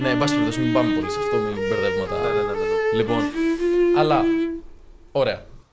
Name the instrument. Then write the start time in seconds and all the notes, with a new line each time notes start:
viola
0.00 D4
0.51 D#4
1.02 G#4
1.56 A#4
2.06 G#4
2.54 A4
3.07 D4
3.33 E4
3.58 F4
4.08 E4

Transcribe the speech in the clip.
Ναι, εν πάση περιπτώσει, μην πάμε πολύ σε αυτό, μην μπερδεύουμε τα. Ναι, ναι, ναι, ναι, ναι. Λοιπόν, αλλά, ωραία.